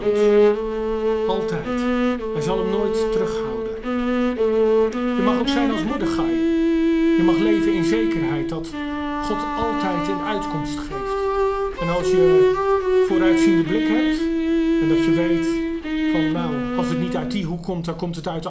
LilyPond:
\new Staff \with { instrumentName = "viola" } { \time 4/4 \tempo 4 = 110 gis4 a2 b4 | a2. b4 | a4 b4 cis'8 dis'16 d'16 e'4~ | e'1 |
d'1 | g'4. c''8 fis'4 g'8 fis'8 | e'4 dis'4 e'2~ | e'4 dis'4 b2 | }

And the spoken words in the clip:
ons. Altijd. Hij zal hem nooit terughouden. Je mag ook zijn als Mordechai. Je mag leven in zekerheid dat God altijd een uitkomst geeft. En als je vooruitziende blik hebt en dat je weet van nou, als het niet uit die hoek komt, dan komt het uit de